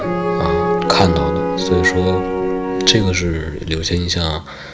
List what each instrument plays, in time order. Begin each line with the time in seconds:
0.00 tuba F3, viola G#4, saxophone G#4, flute C#5
0.81 viola C#4, flute B4
1.55 tuba F#3, saxophone F#4, flute A#4